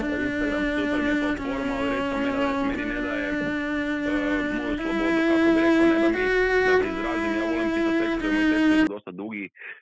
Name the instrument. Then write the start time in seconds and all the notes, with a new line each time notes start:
cello
0.00 D4
1.37 C#4
2.75 D4
4.78 E4
6.13 F#4
6.83 E4
8.20 D#4